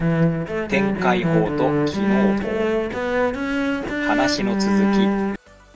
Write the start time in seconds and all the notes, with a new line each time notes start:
0.00 E3
0.47 A3
0.70 G3
0.98 F#3
1.22 E3
1.47 D3
1.92 G3
2.41 A3
2.93 B3
3.34 C#4
3.89 D4
4.38 G3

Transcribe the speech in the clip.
展開法と機能法。話の続き。